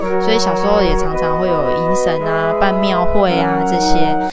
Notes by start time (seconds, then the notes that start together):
0.00 F#3 F#4 A#4 C#5
1.09 B3 B4 D#5
2.19 G#3 G#4 E5
3.25 F#3 C#4 A#4 F#5
3.77 D#4